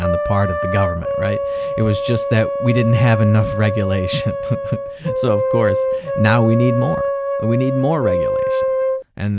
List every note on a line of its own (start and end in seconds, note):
0.00 1.00 D5
1.01 5.01 C#5
5.04 6.04 C5
6.04 8.00 C#5
8.00 9.00 C5